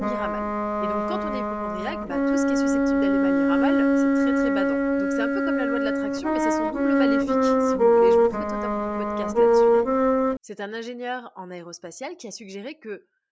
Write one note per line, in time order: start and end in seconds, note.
0.00 2.07 G#3
2.07 6.21 C#4
6.23 6.73 D#4
6.73 7.25 C#4
7.26 7.77 C4
7.77 8.29 A#3
8.31 9.34 G#3
9.34 9.84 A#3
9.84 10.35 C4